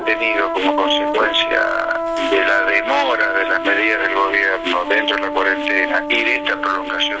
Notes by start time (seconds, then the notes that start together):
0.00 E4
0.60 D4
1.21 E4
4.82 D4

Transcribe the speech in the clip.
tenido como consecuencia de la demora de las medidas del gobierno dentro de la cuarentena y de esta prolongación